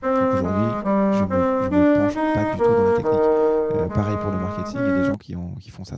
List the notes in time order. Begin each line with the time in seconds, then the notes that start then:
0.02 C4
0.43 G#3
0.83 G3
1.29 C4
1.70 D4
2.14 D#4
2.58 A#3
3.01 D#3
3.88 G#3
4.72 C#4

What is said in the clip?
Donc aujourd'hui, je me, je me penche pas du tout dans la technique. Euh, pareil pour le marketing, il y a des gens qui, ont, qui font ça